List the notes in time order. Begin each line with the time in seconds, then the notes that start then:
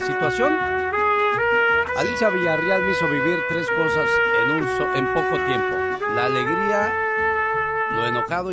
0.00 F#4
0.92 G#4
1.38 A#4
1.87 B4
3.67 A#4
4.60 F#4
6.00 G#4
6.45 A4